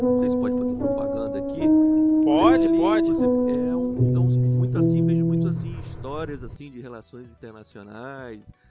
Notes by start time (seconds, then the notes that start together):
0.00 B3
0.80 C#4
1.60 D#4
2.41 E4
3.18 B3
3.98 B2
4.74 E3